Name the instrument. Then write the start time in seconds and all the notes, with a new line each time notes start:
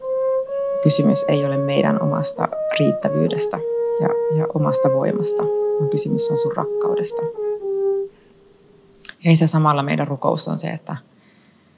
horn
0.00 C5
0.46 C#5
2.36 A#4
2.51 D#5
3.02 C#5
3.27 G#4
3.52 A#4
4.56 C5
5.04 G#4
6.06 A#4
6.58 G#4
7.09 A#4
7.34 G#4
7.59 G4